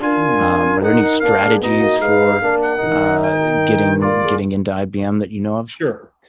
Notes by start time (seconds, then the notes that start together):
0.00 D4 F4 A#4 G#5
0.81 D#4 F#5
1.19 A#3 D4 F5
1.42 G#4
1.60 B3 D#4 F#4 D#5
1.80 A#3
1.99 G#3 B4 F5
2.41 A#3 D4 A#4
2.61 F#5
2.77 D#3 D#4
3.22 G5
4.00 A#3 F4 D5
4.21 G#4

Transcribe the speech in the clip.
Hmm. um, are there any strategies for uh, getting getting into ibm that you know of Sure.